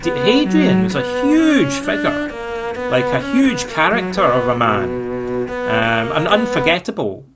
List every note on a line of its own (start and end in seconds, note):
0.02 0.44 B3
0.44 0.90 F#3
0.92 1.37 B3
1.37 1.83 C#4
1.83 2.29 D4
2.29 2.75 A#3
2.75 3.20 B3
3.20 3.43 C#4
3.45 3.68 B3
3.68 3.91 A#3
3.91 4.14 F#3
4.14 4.60 B3
4.60 5.48 B2
5.48 5.82 B3
5.86 6.29 A#3
6.29 6.75 B3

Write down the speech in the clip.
deal Hadrian was? A huge figure, like a huge character of a man, um, an unforgettable